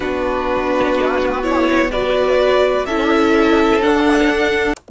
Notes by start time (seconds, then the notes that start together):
0.00 B3 D4 F#4 B4
1.42 E4 C#5
1.91 F#4 B4 D5
2.85 C#4 E4 A4 E5
3.81 D4 F#5